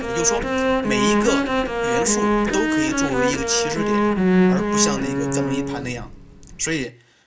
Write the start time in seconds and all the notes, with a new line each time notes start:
0.00 A#3
0.42 C4
0.84 G#3
1.25 C#4
1.46 C4
1.66 A#3
2.06 G#3
2.50 D#4
2.91 C#4
3.12 B3
3.34 A#3
3.76 G#3
4.16 F#3
4.56 G#3
5.01 C#3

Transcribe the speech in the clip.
也就是说，每一个元素都可以作为一个起始点，而不像那个站成一排那样。所以，